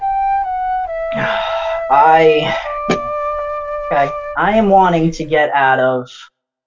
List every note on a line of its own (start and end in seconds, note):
0.00 0.43 G5
0.43 0.87 F#5
0.87 2.63 E5
2.63 4.39 D5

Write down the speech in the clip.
I okay. I am wanting to get out of